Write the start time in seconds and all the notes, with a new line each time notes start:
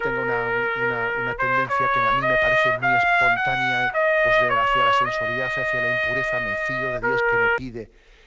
0.00 A#4
1.38 C5
1.68 C#5
2.21 D#5
2.82 F5
3.36 F#5
3.93 D#5
4.49 C#5
5.04 D#5
7.02 A#4